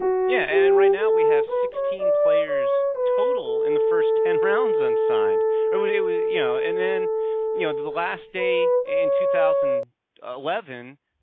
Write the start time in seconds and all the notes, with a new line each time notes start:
0.00 F#4
0.50 G4
0.98 A4
1.47 B4
1.72 C#5
1.99 D5
2.47 C#5
2.95 B4
3.44 A4
8.36 B4
8.85 C#5